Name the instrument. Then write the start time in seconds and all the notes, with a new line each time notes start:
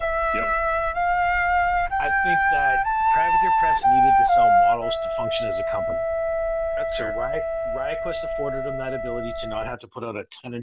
flute
0.00 E5
0.94 F5
1.89 G5
2.84 A5
3.81 G5
4.28 F5
4.74 E5